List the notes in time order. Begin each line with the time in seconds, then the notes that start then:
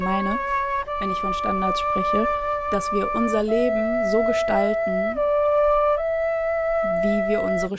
0.00 C#5
0.86 D5
3.47 E5
5.15 D5
5.96 E5